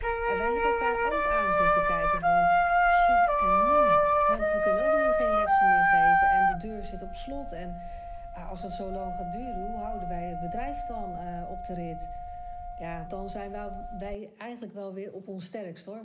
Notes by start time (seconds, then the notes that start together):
0.02 A#4
1.11 D5
2.22 F5
3.27 D5
4.38 D#5
5.45 G5
6.53 F5